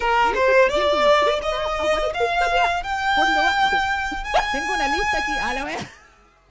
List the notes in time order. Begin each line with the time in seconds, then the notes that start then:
0.00 A#4
0.34 C5
0.69 D5
1.42 D#5
2.14 F5
2.83 G5
4.24 G#5